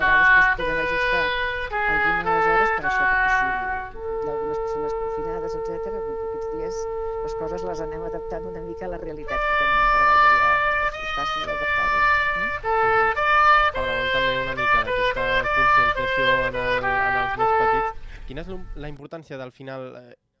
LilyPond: \new Staff \with { instrumentName = "oboe" } { \time 4/4 \tempo 4 = 107 fis'4 b'2 gis'4 | a'4 fis'2 a'4~ | a'1~ | a'1~ |
a'8 d''2. dis''8~ | dis''8 d''2 a'4 d''8~ | d''8 c''4. d''8 b'8 c''8 d''8~ | d''8 c''4 b'8 g'4 a'4 | }